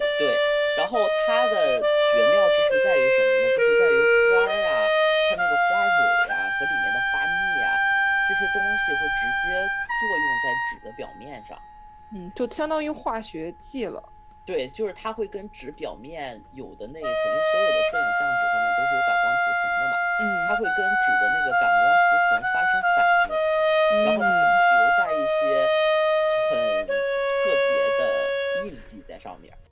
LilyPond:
\new Staff \with { instrumentName = "clarinet" } { \time 4/4 \tempo 4 = 67 d''4 dis''4 d''4 c''4 | ais'4 dis''4 f''4 g''4~ | g''2. ais''4 | gis''1~ |
gis''2. dis''4 | f''2. fis''4 | f''4 fis''8 f''8 dis''4 f''4 | dis''2 cis''2 | }